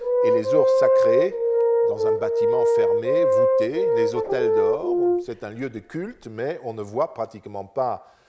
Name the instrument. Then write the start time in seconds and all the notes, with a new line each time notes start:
horn
0.00 B4
0.42 C5
1.30 A#4
1.96 A4
2.18 A#4
3.03 C5
3.73 A#4
4.13 A4
4.27 G4
4.37 A4
4.82 F4